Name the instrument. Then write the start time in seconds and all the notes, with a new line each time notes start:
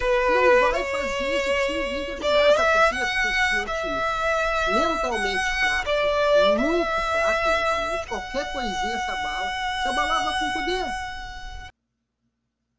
violin
0.00 B4
0.73 C#5
2.22 D5
2.56 E5
2.92 F#5
3.67 E5
5.11 F#5
5.85 D5
6.58 E5
8.07 F#5